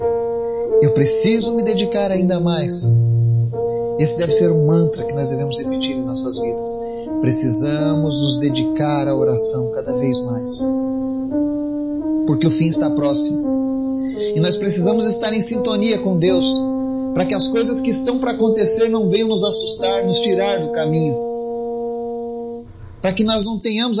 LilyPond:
\new Staff \with { instrumentName = "tuba" } { \time 4/4 \tempo 4 = 85 ais4 a4 ais4 f4 | ais,4 ais4 a4 ais4 | c'4 ais4 dis'4 d'4 | dis'4 a4 b4 c'4 |
d'4 dis'4 d'4 c'4 | gis4 ais4 b4 c'4~ | c'2 a2 | ais1 | }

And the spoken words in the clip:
Eu preciso me dedicar ainda mais. Esse deve ser um mantra que nós devemos repetir em nossas vidas. precisamos nos dedicar à oração cada vez mais. Porque o fim está próximo. E nós precisamos estar em sintonia com Deus, para que as coisas que estão para acontecer não venham nos assustar, nos tirar do caminho. Para que nós não tenhamos